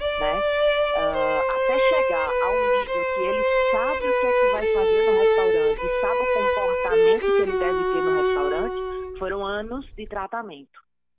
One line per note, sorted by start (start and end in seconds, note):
0.00 1.13 D5
1.13 2.27 C5
2.27 2.85 B4
2.87 4.00 C5
4.00 4.58 B4
4.60 5.76 A4
5.77 6.89 B4
6.89 7.18 A4
7.21 7.47 G4
7.47 9.20 F#4